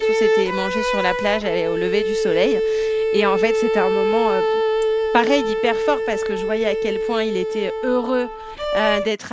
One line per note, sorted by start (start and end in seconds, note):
0.00 0.45 A4
0.45 1.41 B4
1.43 8.57 A4
8.57 9.05 D5